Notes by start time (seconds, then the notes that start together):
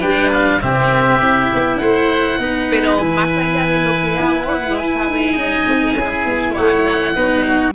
0.00 G3 D4 B4 G5
0.32 F5
0.61 C3 C4 G4 E5
1.20 C4 E4
1.54 B3
1.77 A3 C5 F#5
2.38 B3 D#4 B4
2.97 E3 E4 G#5
4.19 E4
4.48 F#5
4.77 G#5
5.07 D#4
5.32 C#4 D#4 D#5
5.67 C4
5.95 C#4 E4 G#4
6.25 B3
6.53 A3 C#5 F#5
7.14 B3 D#4 B4
7.47 F#4